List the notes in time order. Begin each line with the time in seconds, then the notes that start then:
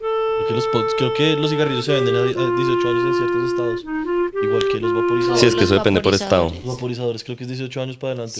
0.00 A4
1.86 G4
2.33 F4
3.82 D#4
4.04 F4
4.32 G4
4.79 F4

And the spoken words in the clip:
Creo que los, creo que los cigarrillos se venden a a 18 años en ciertos estados. Igual que los vaporizadores. Sí, es que eso depende por estado. vaporizadores. Los vaporizadores creo que es 18 años para adelante.